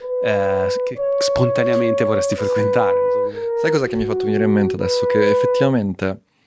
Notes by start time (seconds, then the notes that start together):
0.00 B4
0.95 C#5
2.37 B4
3.33 A#4
3.83 F#4
4.78 B4